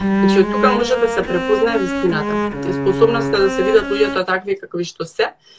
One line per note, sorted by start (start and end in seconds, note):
0.00 0.42 G3
0.42 0.81 G#3
0.81 1.23 A#3
1.26 1.68 C4
1.68 2.10 C#4
2.10 2.52 G#3
2.52 3.36 C#3
3.37 3.79 C4
3.80 4.18 C#4